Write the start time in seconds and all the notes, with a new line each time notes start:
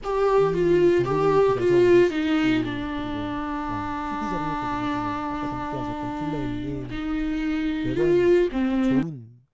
0.03 G4
0.53 F4
1.05 G4
1.58 F4
2.10 D#4
2.64 D4
6.90 D#4
7.95 F4
8.51 C4